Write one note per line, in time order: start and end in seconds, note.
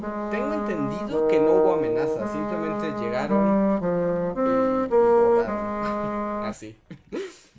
0.00 1.09 G#3
1.09 2.18 D#3
2.18 3.27 G#3
3.27 3.80 G3
3.80 4.34 F3
4.34 4.88 C4
4.89 5.44 A#3
5.46 6.53 G#3